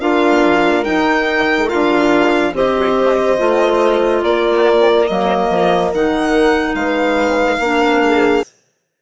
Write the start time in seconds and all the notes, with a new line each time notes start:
0.00 D4 F4 A#4 F5
0.84 D#4 G5
1.67 D4 F4 F5
2.53 C4 G4 C5 D#5
3.37 A3 F4
4.22 A#3 A#4 D5
5.06 F#3 A#3 D#5
5.49 F3
5.93 D#3 D#4 F#5
6.74 G#3 B4 F5
7.58 A#3 D4 A#4
8.04 G#4